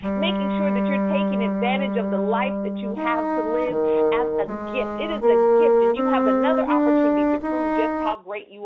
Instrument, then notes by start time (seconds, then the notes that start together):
bassoon
0.02 G3
2.95 D#4
3.70 D#3
4.47 G#3
5.21 A#3
5.94 C4
6.66 D4
7.41 D#4